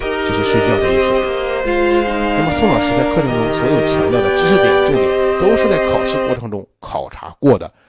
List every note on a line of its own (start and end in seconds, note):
0.00 0.43 D#4
0.00 1.64 G4
0.00 0.79 A#4
0.00 1.65 D#5
0.44 0.81 D4
0.81 1.22 C4
0.81 2.47 C5
1.24 1.64 A#3
1.64 2.46 G#3
1.64 2.05 F4
1.64 3.26 F5
2.07 2.46 D#4
2.46 3.28 A#3
2.46 3.28 D4
2.46 4.10 A#4
3.26 4.10 D#3
3.26 6.36 G4
3.26 4.08 D#5
4.10 4.92 B3
4.10 4.93 D5
4.10 4.93 G5
4.93 6.36 C4
4.93 6.36 C5
4.93 6.36 D#5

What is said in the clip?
就是睡觉的意思。那么宋老师在课程中所有强调的知识点、重点，都是在考试过程中考察过的，